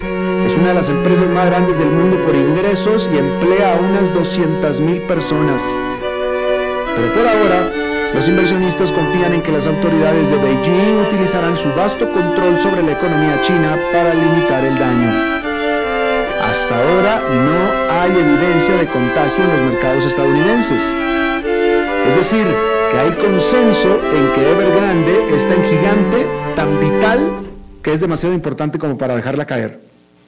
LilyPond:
<<
  \new Staff \with { instrumentName = "violin" } { \time 4/4 \tempo 4 = 70 cis''1~ | cis''2 b'4 d''4 | e''4 fis''8 g''8 a''4 ais''4~ | ais''2 a''4 g''4 |
a''4. g''8 f''4 g''8 f''8 | e''4 f''4 g''4 a''4~ | a''8 g''8 f''4 e''4 d''4 | e''8 d''8 c''2 b'4 | }
  \new Staff \with { instrumentName = "violin" } { \time 4/4 ais'4 gis'8 ais'8 b'4 ais'4~ | ais'2 fis'4 b'4~ | b'8 a'4. d''2~ | d''2.~ d''8 c''8~ |
c''8 d''8 e''4 d''2 | c''4. b'8 c''4.~ c''16 d''16 | e''4 a'8 b'8 cis''4 a'4 | g'4 a'2 g'4 | }
  \new Staff \with { instrumentName = "viola" } { \time 4/4 fis'4 gis'4 fis'8 f'8 fis'4~ | fis'2 d'4 fis'4 | e'4 d'8 e'8 fis'4 g'4~ | g'2 f'4 g'4 |
f'4 e'4 a'4 g'4~ | g'4 f'4 g'4 f'4 | e'4 f'8 g'8 a'4 d'4 | e'2 d'2 | }
  \new Staff \with { instrumentName = "cello" } { \time 4/4 fis4 f4 cis4 fis4~ | fis2 b,4 b4 | cis'4 d'4 d4 g4~ | g8 a8 ais8 c'8 d'4 e'4 |
f'4 cis'4 d'8 c'8 b4 | c'4 d'4 e'4 f'4 | cis'4 d'4 a4 b4 | c'8 b8 a8 g8 fis8 d8 g4 | }
>>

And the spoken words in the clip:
Es una de las empresas más grandes del mundo por ingresos y emplea a unas 200 mil personas. Pero por ahora, los inversionistas confían en que las autoridades de Beijing utilizarán su vasto control sobre la economía china para limitar el daño. Hasta ahora no hay evidencia de contagio en los mercados estadounidenses. Es decir, que hay consenso en que Evergrande es tan gigante, tan vital, que es demasiado importante como para dejarla caer.